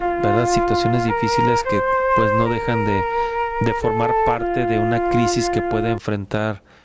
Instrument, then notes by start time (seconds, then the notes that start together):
flute
0.00 F4
1.08 A#4
1.64 C5
2.45 A#4
3.82 A4
4.37 F4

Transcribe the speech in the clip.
¿verdad? Situaciones difíciles que pues no dejan de, de formar parte de una crisis que puede enfrentar